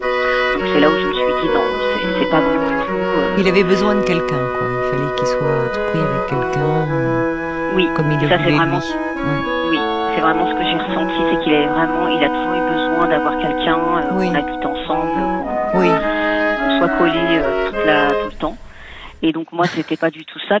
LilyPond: <<
  \new Staff \with { instrumentName = "flute" } { \time 4/4 \tempo 4 = 105 dis''4 cis''4 dis''8 cis''8 b'4 | cis''2 dis''2~ | dis''2. fis''4 | gis''1~ |
gis''4 fis''2 gis''4 | fis''1~ | fis''2 gis''4 dis''4~ | dis''4 e''2 dis''4 | }
  \new Staff \with { instrumentName = "oboe" } { \time 4/4 b'4 ais'4 b'2~ | b'8 ais'16 gis'16 ais'4 b'2~ | b'1~ | b'1 |
cis''2 b'2~ | b'1~ | b'2.~ b'8 a'8 | gis'4. fis'8 gis'8 ais'8 c''4 | }
  \new Staff \with { instrumentName = "clarinet" } { \time 4/4 fis'2.~ fis'8 e'16 dis'16 | cis'4 fis'2.~ | fis'2 gis'4 fis'4 | e'1~ |
e'2 dis'4 e'4 | dis'1~ | dis'2 e'4 b8 cis'8 | dis'4 cis'8 dis'8 e'8 fis'8 gis'4 | }
  \new Staff \with { instrumentName = "bassoon" } { \time 4/4 b4 fis4 b8 ais8 gis8 fis8 | e4 fis4 b,2~ | b,4 b8 ais8 gis8 fis8 e8 dis8 | e2 e'4. dis'8 |
cis'8 b8 a4. gis8 fis8 e8 | b1~ | b2 e8 fis8 gis8 a8 | gis4 cis'4 cis4 gis4 | }
>>